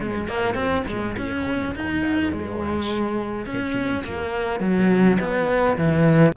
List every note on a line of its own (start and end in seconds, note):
0.00 0.28 G#3
0.28 0.54 A#3
0.54 0.83 C4
0.87 1.16 G#3
1.17 1.75 C#4
1.75 2.32 D#4
2.32 3.46 G#3
3.46 4.03 C#4
4.04 4.60 A#3
4.60 5.17 F#3
5.19 5.77 B3
5.77 6.32 E3